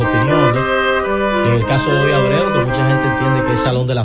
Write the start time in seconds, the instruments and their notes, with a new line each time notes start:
0.00 bassoon D#4, clarinet D#4, oboe G4, flute C5
0.25 bassoon D4, clarinet F4, oboe B4, flute D5
0.52 bassoon C4, clarinet G4, oboe C5, flute D#5
1.03 bassoon G3, oboe B4, flute D5
1.31 clarinet F4
1.59 bassoon G#3, clarinet D#4, flute C5, oboe C5
1.86 clarinet F4
1.99 clarinet G4
2.12 bassoon G3, flute D5
2.39 oboe B4
2.52 clarinet F4
2.65 bassoon C3, clarinet D#4, oboe G4, flute C5
3.18 bassoon C4
3.43 oboe A4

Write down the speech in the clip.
opiniones. En el caso de hoy Abreu, que mucha gente entiende que es Salón de la